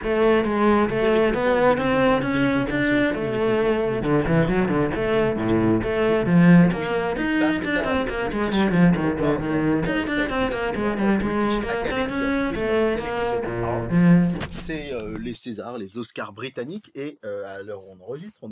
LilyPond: \new Staff \with { instrumentName = "cello" } { \time 4/4 \tempo 4 = 134 a4 gis4 a4 b4 | c'4 cis'4 d'4 a4~ | a4 d8 e8 fis8 d8 a4 | a,4 a4 f4 ais4 |
dis'4 d'8 c'8 ais8 gis8 g8 f8 | dis8 d8 dis4 dis'8 d'8 c'8 ais8 | gis8 g8 gis4 ais8 c'8 cis'4 | a4 ais4 ais,4 f4 | }